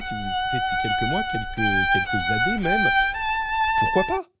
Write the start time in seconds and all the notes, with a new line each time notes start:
0.00 F#5
1.56 G5
2.06 F#5
2.62 G5
3.13 A5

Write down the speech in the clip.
si vous écoutez depuis quelques mois, quelques, quelques années même, pourquoi pas?